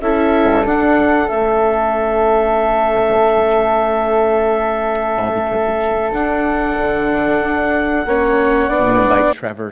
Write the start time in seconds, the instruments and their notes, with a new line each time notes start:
0.00 bassoon C#4, viola E4, flute A4, clarinet E5
0.65 bassoon D4, viola D4, clarinet F#5
1.28 bassoon A3, viola C#4, clarinet E5
6.11 viola D4, bassoon D4, clarinet F#5
6.77 bassoon D3
7.41 bassoon D4
8.05 bassoon A#3, viola C#4, flute C#5
8.68 bassoon B3, viola D4, flute D5